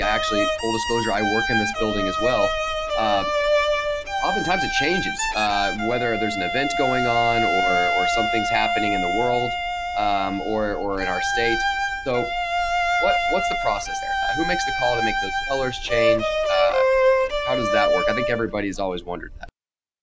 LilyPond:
\new Staff \with { instrumentName = "violin" } { \time 4/4 \tempo 4 = 104 dis''4 ais''4 g''4 dis''4~ | dis''4 d''2 g''4~ | g''4 a''16 gis''16 g''8 f''2~ | f''1~ |
f''2. g''4~ | g''4 f''2. | g''2.~ g''8 d''8 | dis''8 d''8 c''4 d''2 | }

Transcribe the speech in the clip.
I actually, full disclosure, I work in this building as well. Uh, oftentimes it changes uh, whether there's an event going on or or something's happening in the world um, or or in our state. So, what what's the process there? Uh, who makes the call to make those colors change? Uh, how does that work? I think everybody's always wondered that.